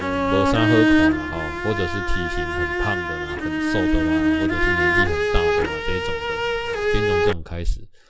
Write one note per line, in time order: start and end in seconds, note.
0.00 0.55 C#4
0.55 1.11 D#4
1.11 3.38 F4
3.39 4.49 D#4
4.49 5.06 F4
5.06 5.63 G#4
5.64 6.74 A#4
6.74 7.31 G#4